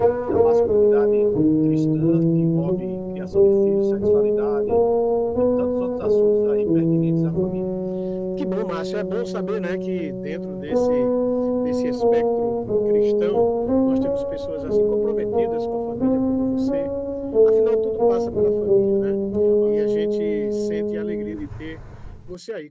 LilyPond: \new Staff \with { instrumentName = "tuba" } { \time 4/4 \tempo 4 = 90 b8 ais8 gis4 dis4 e4 | fis4 g4 gis4 ais4 | b4 gis4 e4 fis4~ | fis1 |
b2 ais4 gis4 | ais8 c'8 cis'4 gis4 ais4 | c'4 cis'4 a4 ais8 gis8 | g4 gis2. | }